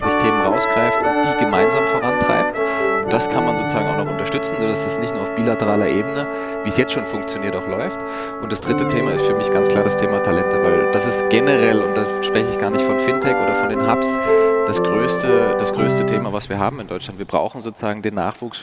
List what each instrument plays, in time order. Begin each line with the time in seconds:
0.00 tuba D4, trombone F#4, horn A4, trumpet D5
0.49 tuba C#4, trombone E4, trumpet E5
1.01 trombone D4, tuba D4, trumpet F#5
1.52 tuba A3, trombone C#4, trumpet E5
2.01 tuba B3, trombone D4, horn F#4, trumpet D5
2.53 tuba A3, trombone C#4, horn A4, trumpet E5
2.78 tuba G3
3.02 tuba F#3, trombone D4, trumpet F#5
3.30 tuba E3
3.56 tuba D3
4.04 tuba A3, trombone C#4, trumpet E5
8.63 tuba D3, trombone C4, trumpet F#5
8.89 horn G4, trumpet E5
9.15 tuba G3, trombone B3, trumpet D5
12.68 trombone C4, tuba C4, trumpet E5
13.21 tuba B3, trombone D4, trumpet F5
13.71 trombone C4, tuba C4, trumpet E5
14.25 tuba A3, horn A4
14.73 tuba F3, trumpet D5
15.22 tuba G3, trombone B3, horn G4
15.76 tuba C3, trombone G3, trumpet E5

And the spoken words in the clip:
sich Themen rausgreift und die gemeinsam vorantreibt das kann man sozusagen auch noch unterstützen, sodass das nicht nur auf bilateraler Ebene, wie es jetzt schon funktioniert, auch läuft. Und das dritte Thema ist für mich ganz klar das Thema Talente, weil das ist generell, und da spreche ich gar nicht von Fintech oder von den Hubs, das größte, das größte Thema, was wir haben in Deutschland. Wir brauchen sozusagen den Nachwuchs.